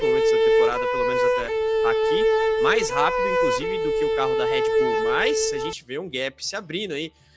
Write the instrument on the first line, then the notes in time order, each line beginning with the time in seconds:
violin
0.00 A4
0.72 B4
1.47 A4
2.89 B4
3.61 A4